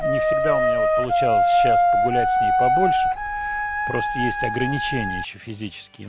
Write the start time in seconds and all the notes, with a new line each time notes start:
0.00 D#5
1.07 F5
2.08 F#5
3.15 G#5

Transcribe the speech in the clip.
Не всегда у меня вот получалось сейчас погулять с ней побольше. Просто есть ограничения еще физические.